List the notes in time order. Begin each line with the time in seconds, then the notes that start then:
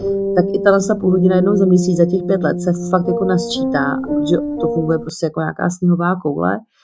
0.00 G3
1.02 F3
3.04 A#3
3.54 C4
4.07 D4
4.57 A#3